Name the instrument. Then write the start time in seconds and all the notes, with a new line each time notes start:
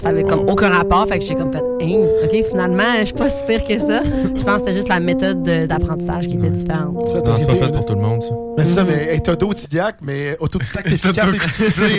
tuba
0.01 G3
1.27 C4
1.56 B3
1.90 A3
2.50 B3
3.15 C#4
3.79 D4
4.11 C4
4.42 B3
5.05 C4
5.71 F3
6.94 A#3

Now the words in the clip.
Ça avait comme Wow. aucun rapport. Fait que j'ai comme fait, hein, OK, finalement, je suis pas si pire que ça. Je pense que c'était juste la méthode de- d'apprentissage qui était Ouais. différente. Ça, Non, pas fait une- pour tout le monde, ça. Mais c'est ça, Mhm. mais hey, t'as d'autodidacte, mais autodidacte efficace et discipliné.